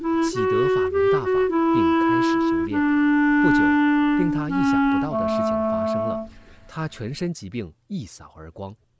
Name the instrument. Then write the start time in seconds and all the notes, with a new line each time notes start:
clarinet
0.00 E4
0.32 F#4
0.90 G4
1.21 F#4
1.49 E4
2.69 D4
4.46 C#4
5.08 A3